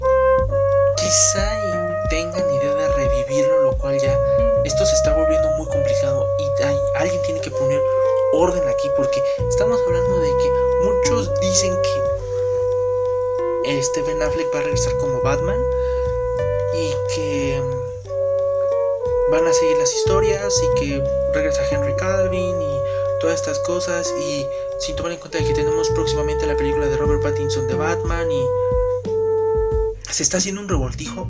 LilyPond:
\new Staff \with { instrumentName = "horn" } { \time 4/4 \tempo 4 = 64 c''8 cis''8 dis''4. cis''4 c''8 | cis''4 dis''4 cis''2 | c''4 cis''4 b'2 | cis''4 b'2.~ |
b'2.~ b'16 cis''8.~ | cis''16 b'4 a'8 b'8 cis''4.~ cis''16~ | cis''2. a'4~ | a'2 b'4 a'4 | }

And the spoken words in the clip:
quizá tengan idea de revivirlo, lo cual ya esto se está volviendo muy complicado y alguien tiene que poner orden aquí porque estamos hablando de que muchos dicen que este Ben Affleck va a regresar como Batman y que van a seguir las historias y que regresa Henry Calvin y todas estas cosas y sin tomar en cuenta que tenemos próximamente la película de Robert Pattinson de Batman y se está haciendo un revoltijo